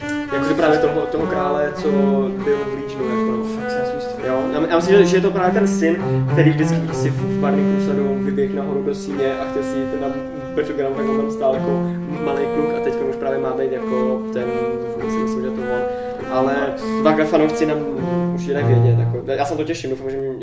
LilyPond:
\new Staff \with { instrumentName = "double bass" } { \time 4/4 \tempo 4 = 100 d'8 cis'8 b4 fis4 g4 | gis4 a4 b4 c'4 | f4 g4 c8 d8 e8 c8 | g2.~ g16 c'8.~ |
c'2~ c'16 a4 f8.~ | f16 ais2~ ais8. a4 | ais4 a4 b4 c'4 | a4 ais4 f4 ais,4 | }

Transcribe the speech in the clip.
Jakože právě toho, toho krále, co byl v Legionu, jako no. Fakt si nejsem jistý. Jo, já, já myslím, že, že je to právě ten syn, který vždycky, když si v Barney Crusadu vyběh nahoru do síně a chtěl si jít na Battleground, tak on tam stál jako malý kluk a teď už právě má být jako ten vůdce, myslím, že to on. Ale Nice. Vaka fanovci nám už dají vědět, jako, já se na to těším, doufám, že mi,